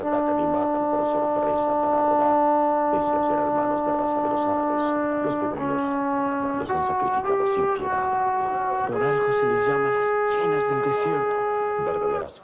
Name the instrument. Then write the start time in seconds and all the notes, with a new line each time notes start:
trombone
0.00 D4
5.58 C#4
6.68 F#4
7.23 G4
7.80 F#4
8.91 G#4